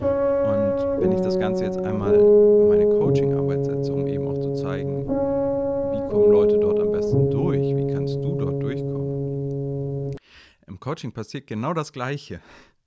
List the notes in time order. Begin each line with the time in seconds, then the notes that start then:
0.00 C#4
1.00 F#3
2.04 G#3
3.04 C#3
5.08 C#4
6.10 G#3
7.12 C#3